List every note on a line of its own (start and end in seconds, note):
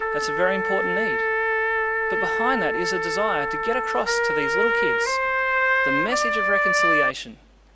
0.00 4.05 A4
4.05 5.06 A#4
5.06 6.07 C5
6.10 7.10 D5